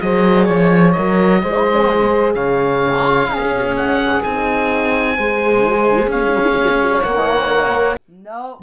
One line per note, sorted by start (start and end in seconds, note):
0.00 0.49 F#3
0.00 0.94 G#4
0.00 0.46 C5
0.00 0.45 D#5
0.45 0.96 F3
0.45 0.91 C#5
0.45 1.40 C#5
0.92 1.43 F#3
0.92 1.41 A#4
0.92 2.32 D#5
1.42 2.35 G#3
1.42 3.29 G#4
1.42 2.34 C5
2.34 3.28 C#3
2.34 3.28 C#5
2.34 3.75 F5
3.28 4.21 C#4
3.28 4.23 C#4
3.28 5.15 G#4
3.76 4.23 F#5
4.23 5.18 C4
4.23 5.18 D#4
4.23 6.10 G#5
5.17 6.07 G#3
5.17 7.02 G#4
5.17 6.09 C5
6.07 7.01 C#4
6.07 7.97 C#5
6.07 7.03 F5
7.02 7.97 A#3
7.02 7.96 A#4
7.02 7.96 F#5